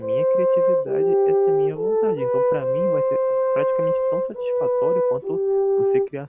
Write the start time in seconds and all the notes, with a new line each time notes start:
0.00 C5
0.85 G4
1.75 A4
2.17 B4
2.58 C5
4.34 B4
5.22 G4